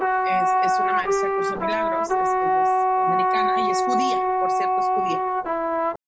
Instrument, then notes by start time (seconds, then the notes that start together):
trombone
0.00 F#4
1.05 G4
1.60 E4
2.09 F#4
5.45 E4